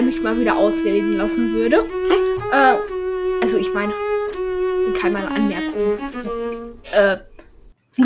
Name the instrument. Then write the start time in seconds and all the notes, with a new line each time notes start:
viola
0.00 E4
1.89 F#4
2.39 G#4
2.88 F#4
3.82 G#4
4.34 F#4
5.01 F4
5.18 D#4
5.27 C#4
5.51 D#4
5.73 G#3
5.98 C#4
6.13 B3
6.24 A#3